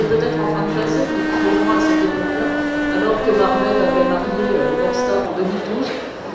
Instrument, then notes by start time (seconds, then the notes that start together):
cello
0.00 D#3
1.05 D#4
2.08 D4
3.19 C4
4.20 B3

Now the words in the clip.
est peut-être en train de passer, mais qui rejoint à cette époque-là. Alors que Marvel avait marié euh, North Star en 2012,